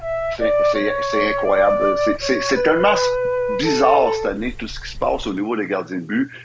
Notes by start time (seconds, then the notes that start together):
0.00 E5
0.39 D5
0.73 C#5
1.44 D5
2.20 C#5
2.54 B4
3.62 A4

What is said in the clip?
c'est incroyable. C'est tellement bizarre cette année, tout ce qui se passe au niveau des gardiens de but.